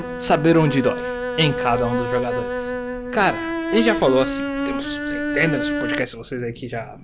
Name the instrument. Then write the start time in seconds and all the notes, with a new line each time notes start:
cello
0.00 B3
3.22 E4
4.03 C#4
4.82 D4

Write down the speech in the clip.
Saber onde dói em cada um dos jogadores. Cara, a gente já falou assim, temos centenas de podcasts, vocês aí que já